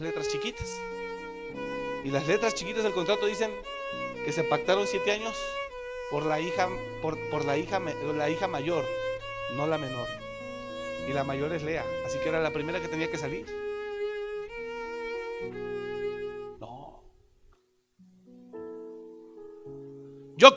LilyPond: \new Staff \with { instrumentName = "violin" } { \time 4/4 \tempo 4 = 116 gis'4 ais'2 b'4 | cis''4 b'2 cis''4 | ais'4 b'4 cis''4 b'4~ | b'4.~ b'16 ais'4 b'4~ b'16~ |
b'8. c''4 cis''4 dis''4 cis''16~ | cis''2~ cis''8. c''4~ c''16 | ais'2 gis'2 | ais'2 gis'2 | }